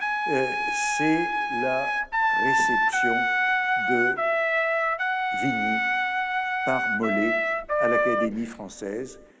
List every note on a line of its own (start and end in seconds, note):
0.00 2.07 G#5
2.11 2.92 A5
2.92 4.16 F#5
4.16 4.98 E5
4.98 7.02 F#5
7.02 7.64 E5
7.69 8.31 D5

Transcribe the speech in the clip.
euh, c'est la réception de Vigny par Mollet à l'Académie française